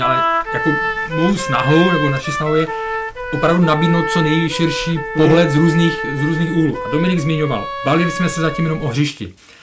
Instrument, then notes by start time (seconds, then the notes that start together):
oboe
0.00 E4
0.44 A4
1.10 B4
1.37 C5
2.23 D5
2.44 E5
2.66 A4
3.15 B4
3.61 A4
4.49 B4
4.94 A4
6.73 B4
7.15 C#5